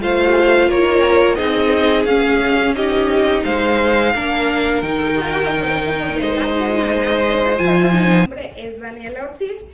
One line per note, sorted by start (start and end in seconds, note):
0.00 0.68 A3
0.00 1.37 F4
0.00 0.69 C5
0.00 0.70 F5
0.68 1.37 A#3
0.68 1.37 A#4
0.68 1.35 C#5
1.35 2.05 C4
1.35 2.06 D#4
1.35 2.75 G#4
1.35 2.04 D#5
2.05 3.43 C#4
2.05 2.75 C#4
2.05 2.74 F5
2.75 4.13 D#4
2.75 3.44 G4
2.75 3.44 D#5
3.44 4.14 G#3
3.44 4.13 C5
3.44 4.81 F5
4.14 4.82 A#3
4.14 4.83 D4
4.14 6.20 A#4
4.81 6.20 D#3
4.81 7.57 D#4
4.81 6.19 G5
6.20 7.59 G#3
6.20 8.26 C5
6.20 7.58 D#5
7.57 8.26 F3
7.57 7.92 F4
7.57 8.26 G#5
7.93 8.26 D#4